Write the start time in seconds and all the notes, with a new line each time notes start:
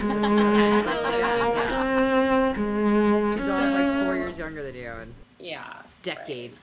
0.00 G#3
0.84 A#3
1.69 C4
2.56 G#3
3.38 C#4